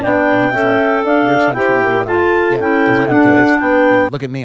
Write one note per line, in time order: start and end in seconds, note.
0.00 0.51 B3
0.00 0.53 D4
0.00 0.50 D5
0.00 1.05 G5
0.50 1.03 C#4
0.50 1.55 A4
0.50 1.01 E5
1.04 1.53 D4
1.04 1.55 D5
1.04 1.52 F5
1.52 2.04 E4
1.52 2.06 G4
1.52 1.82 C5
1.52 2.04 G5
1.83 2.05 A#4
2.05 2.57 F4
2.05 2.58 F4
2.05 3.59 A4
2.05 2.58 A5
2.59 3.09 C#4
2.59 3.09 E4
2.59 3.08 G5
3.08 3.60 D4
3.08 4.09 D4
3.08 3.59 F#5
3.59 4.09 B3
3.59 4.09 B4
3.59 4.09 G5